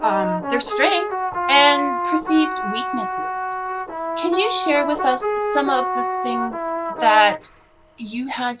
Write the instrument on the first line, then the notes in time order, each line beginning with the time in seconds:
trombone
0.00 D#4
0.42 C#4
0.70 G#4
1.10 F#4
1.34 F4
2.26 F#4
3.88 E4
4.32 F#4
4.74 E4
4.98 F#4
5.21 G#4
5.65 F#4
6.51 E4
6.96 D#4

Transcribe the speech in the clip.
um, their strengths and perceived weaknesses. Can you share with us some of the things that you had